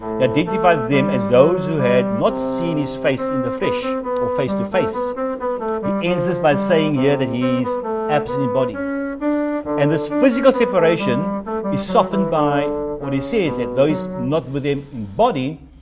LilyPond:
\new Staff \with { instrumentName = "bassoon" } { \time 4/4 \tempo 4 = 134 a,4 a4 g4 fis4 | g4 c2 c'4 | b8 c'8 b4 g8 a8 b8 c'8 | b8 a8 g8 f4 g4 c8~ |
c8 c'8 b8 a4 b4 cis'8~ | cis'8 d'4 d4 d'8 cis'8 b8 | a8 g4 a8 g8 fis8 e8 d8~ | d4 cis4 b,4 fis4 | }